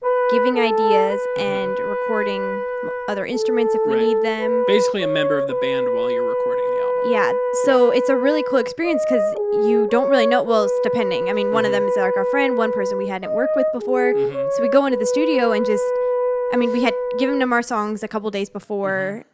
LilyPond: \new Staff \with { instrumentName = "horn" } { \time 4/4 \tempo 4 = 109 b'4 a'4 b'2~ | b'2 a'2 | b'4 cis''4 b'2~ | b'1 |
dis''4 gis'4 cis''4 b'4~ | b'1 | dis''4 gis'4 cis''4 b'4~ | b'1 | }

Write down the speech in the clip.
giving ideas and recording other instruments if we Mm-hmm. Right. need them. basically a member of the band while you're recording the album. Yeah. So it's a really cool experience because you don't really know. Well, it's depending. I mean, one of Mm-hmm. them is like our friend, one person we hadn't worked with before. So we go into the studio and just, I mean, we had given him our songs a couple days before Mm-hmm.